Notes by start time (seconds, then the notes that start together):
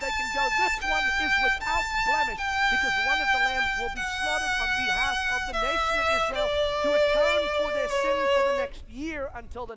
0.00 A5
0.81 G5
1.60 A5
2.37 G5
3.95 F#5
5.53 E5
6.34 D5
7.90 C#5